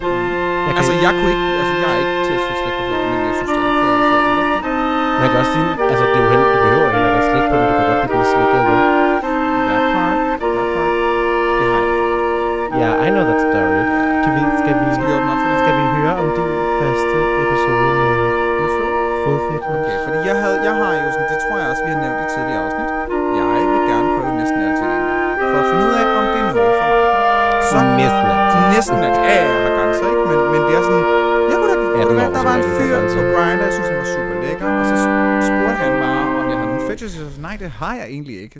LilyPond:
<<
  \new Staff \with { instrumentName = "flute" } { \time 4/4 \tempo 4 = 52 a''2. ais''4 | a''4 g''4 f''4 g''4 | a''4 ais''2 g''4~ | g''4 a''4 ais''2~ |
ais''4 g''2. | ais''4 g''2 f''4 | g''4 f''8 dis''8 d''2 | c''2 b'4 c''4 | }
  \new Staff \with { instrumentName = "oboe" } { \time 4/4 c''2. d''4 | dis''4 d''4. c''8 ais'4 | c''4 d''2 ais'4~ | ais'4 c''4 d''2~ |
d''4 ais'2.~ | ais'2 dis''4 d''4~ | d''16 dis''16 d''8 c''4 ais'2 | a'2 g'2 | }
  \new Staff \with { instrumentName = "clarinet" } { \time 4/4 f'1 | dis'4 g'4 ais'8 a'8 g'8 f'8 | dis'4 f'2 dis'4~ | dis'2 f'2~ |
f'4 dis'2. | f'4 dis'8 f'8 g'8 a'8 ais'4~ | ais'4 f'2.~ | f'2 d'4 dis'4 | }
  \new Staff \with { instrumentName = "bassoon" } { \time 4/4 f2 f'8 dis'8 d'4 | c'4 ais4 d'4 dis'8 d'8 | c'4 ais2 dis4 | dis'8 d'8 c'4 ais2~ |
ais4 dis2 dis'4 | d'4 dis'4 c'4 ais8 gis8 | g4 a4 ais2 | f2 g4 c4 | }
>>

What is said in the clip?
Mm-hmm. Jeg kan, Altså, altså, jeg kunne ikke, altså, jeg er ikke til at slikke på fødder, men jeg synes stadig ikke, fødder, fødder er ulækre. man kan også sige, altså, det er jo held, du behøver jo heller ikke at slikke på den. Du kan godt blive den slikkede. That part, that part, det har jeg jo faktisk prøvet. Ja, yeah, I know that story. Ja. Kan vi, skal, vi, Skal vi åbne op for den? skal vi høre om din første episode med Med fødder? fodfetish? Okay, fordi jeg, havde, jeg har jo sådan, det tror jeg også, vi har nævnt i tidligere afsnit. Jeg vil gerne prøve næsten alting en gang. For at finde ud af, om det er noget for mig. Så Næsten altid. Næsten at, ja, ja, jeg har grænser, ikke? Men, men det er sådan, jeg kunne da, ved 18 du hvad, år der var en fyr på Grindr, jeg synes, han var super lækker, og så sp- spurgte han bare, om jeg havde nogle fetishes, og jeg sagde, nej, det har jeg egentlig ikke.